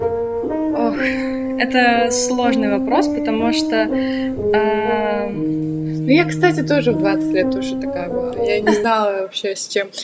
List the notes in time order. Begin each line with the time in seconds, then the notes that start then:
0.00 A#3
0.49 D#4
0.71 D4
0.97 C4
1.95 B3
2.43 C4
2.89 D4
3.38 D#4
3.88 C4
4.37 G#3
4.85 A#3
5.33 D#3
6.90 D#4
7.41 C4
7.83 C#4
8.10 B3
8.36 A#3
8.61 G#3